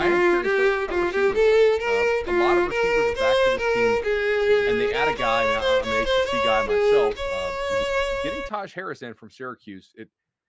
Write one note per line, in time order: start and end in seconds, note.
0.00 0.43 F4
0.43 0.88 G4
0.90 1.12 F4
1.12 1.34 G4
1.34 1.79 A4
1.79 2.24 A#4
2.26 2.69 F4
2.69 3.14 A#4
3.15 3.57 C5
3.57 4.02 A#4
4.03 4.93 G#4
4.93 5.15 A#4
5.17 5.60 C#5
5.60 5.82 C5
5.83 6.05 C#5
6.05 6.25 C5
6.25 6.67 C#5
6.67 7.12 G#4
7.16 8.49 C#5